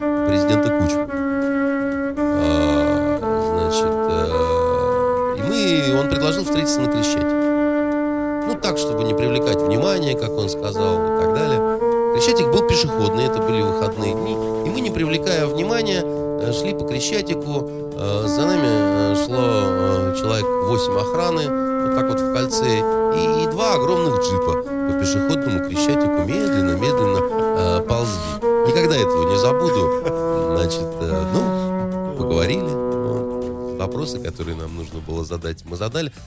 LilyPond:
\new Staff \with { instrumentName = "bassoon" } { \time 4/4 \tempo 4 = 56 d'4 cis'4 d'4 a4 | b4 cis'4 d'2 | d2 a4 ais4 | a4 a,4 d2~ |
d4 d'4 c'4 b4 | c'4 a4 b4 cis'4 | d'8 cis'8 b8 a8 gis8 ais8 b4 | e4 fis4 b,2 | }